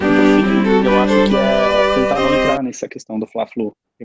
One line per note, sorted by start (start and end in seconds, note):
0.00 2.14 G3
0.00 0.40 B3
0.00 0.45 D4
0.00 0.63 G4
0.40 0.84 C4
0.47 0.67 E4
0.63 0.82 F#4
0.63 0.85 A4
0.82 1.30 D4
0.82 1.04 G4
0.82 1.07 B4
1.07 1.29 A4
1.07 1.28 C5
1.29 2.57 G4
1.29 2.14 B4
1.29 2.15 D5
2.14 2.57 C4
2.14 2.57 C5
2.14 2.57 D#5